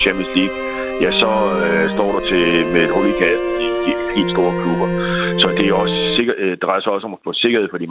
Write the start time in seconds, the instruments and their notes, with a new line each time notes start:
0.00 cello C4, viola G4, violin C5 D#5
1.05 cello G3, violin A#4
2.06 cello A3, viola F4, violin C5
3.10 cello A#3, violin D5
3.60 violin A#4
4.14 cello F3, violin C5
5.20 violin A4
5.70 viola D#4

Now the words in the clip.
Champions League, ja, så øh, står der til med et hul i kassen i de helt store klubber. Så det er også sikker, øh, drejer sig også om at få sikkerhed for de